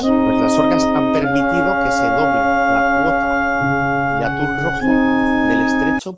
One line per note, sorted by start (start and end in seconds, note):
0.00 1.20 C4
0.00 1.23 D#4
0.00 5.99 G#4
0.00 1.22 D#5
1.21 3.60 C#4
1.21 4.81 C#4
1.21 4.22 F5
3.60 4.80 C#3
4.22 4.80 F#5
4.80 5.99 C4
4.80 5.99 D#4
4.80 5.99 G#5